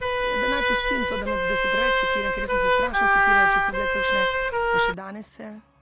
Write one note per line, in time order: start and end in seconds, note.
0.01 1.25 B4
1.25 2.48 C5
2.48 2.89 B4
2.92 3.72 G4
3.72 4.51 C5
4.51 4.93 A#4